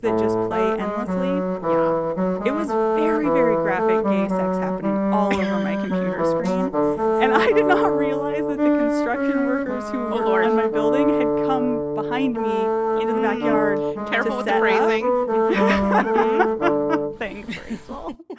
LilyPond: \new Staff \with { instrumentName = "bassoon" } { \time 4/4 \tempo 4 = 112 a,4 a8 gis8 fis4 e4 | fis8 gis8 a4 e4 a8 g8 | fis4 g2 fis8 e8 | fis8 d8 a4 d2 |
d'4 cis'4 gis4 a4 | d2. a4~ | a4 d4 gis4 a4 | b8 a8 g4 a4 d4 | }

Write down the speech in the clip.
that just play endlessly Yeah. it was very very graphic gay sex happening all over my computer screen and i did not realize that the construction workers who Oh, were Lord. on my building had come behind me into the Mm. backyard Careful with the phrasing. Mhm, mhm. thanks rachel